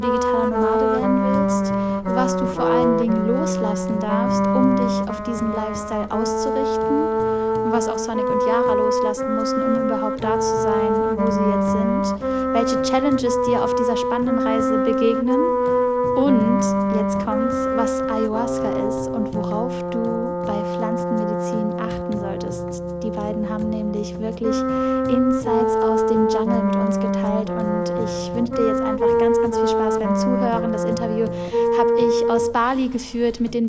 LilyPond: \new Staff \with { instrumentName = "bassoon" } { \time 4/4 \tempo 4 = 59 b8 a8 g4 fis8 e8 fis4 | g4 gis4 a2 | b4 c'4 a4 g4 | c'4 b4 c'4 b4 |
g4 c'4 c4 f4~ | f1 | c'4 a4 g4 f4 | c'8 ais8 a8 g8 f4 ais4 | }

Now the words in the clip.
digitaler Nomade werden willst, was du vor allen Dingen loslassen darfst, um dich auf diesen Lifestyle auszurichten und was auch Sonic und Yara loslassen mussten, um überhaupt da zu sein, wo sie jetzt sind, welche Challenges dir auf dieser spannenden Reise begegnen und jetzt kommt's, was Ayahuasca ist und worauf du bei Pflanzenmedizin achten solltest. Die beiden haben nämlich wirklich Insights aus dem Jungle mit uns geteilt und ich wünsche dir jetzt einfach ganz, ganz viel Spaß beim Zuhören. Das Interview habe ich aus Bali geführt mit den